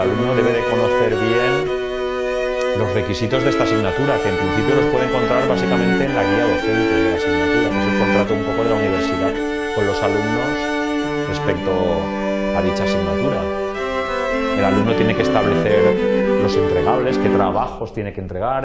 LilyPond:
<<
  \new Staff \with { instrumentName = "violin" } { \time 4/4 \tempo 4 = 109 dis''2 fis''4 dis''4~ | dis''2 e''4 fis''4~ | fis''4 e''4 fis''4 g''4~ | g''4 fis''4 g''4 e''4~ |
e''4 fis''2.~ | fis''4 d''2.~ | d''4 e''2 d''4~ | d''8 c''8 b'4 a'4 g'4 | }
  \new Staff \with { instrumentName = "violin" } { \time 4/4 fis'4 b'4 cis''4 b'4~ | b'2 a'2~ | a'2. b'4 | a'2 b'4 a'4~ |
a'1~ | a'4 b'2.~ | b'4 c''4. b'8 a'8 fis'8 | g'8 a'4 g'4 fis'8 d'4 | }
  \new Staff \with { instrumentName = "viola" } { \time 4/4 b4 fis'2.~ | fis'2 e'4 d'4~ | d'4 cis'2 d'4 | e'4 d'2 cis'4~ |
cis'4 d'2.~ | d'2. g'4~ | g'2 c'4 d'8 c'8 | b8 a8 b16 c'16 b16 c'16 d'8 a8 b4 | }
  \new Staff \with { instrumentName = "cello" } { \time 4/4 b,4 b4 ais4 b4~ | b2 cis'4 d'4 | d4 a4 fis4 b4 | cis'4 d'4 g4 a4~ |
a4 d'2. | d4 g2.~ | g4 c'8 b8 a8 g8 fis8 d8 | e8 fis8 g4 d4 g4 | }
>>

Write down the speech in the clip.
alumno debe de conocer bien los requisitos de esta asignatura, que en principio los puede encontrar básicamente en la guía docente de la asignatura, que es el contrato un poco de la universidad con los alumnos respecto a dicha asignatura. El alumno tiene que establecer los entregables, qué trabajos tiene que entregar,